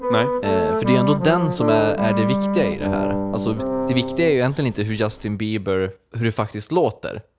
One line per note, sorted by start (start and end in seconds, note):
0.00 0.39 B3
0.42 0.82 A3
0.83 1.18 G3
1.18 1.56 F3
1.56 1.95 D3
1.95 2.74 G3
2.79 3.55 G2
3.55 4.34 C3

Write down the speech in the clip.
Nej. Eh, för det är ändå den som är, är det viktiga i det här. Alltså, det viktiga är ju egentligen inte hur Justin Bieber, hur det faktiskt låter.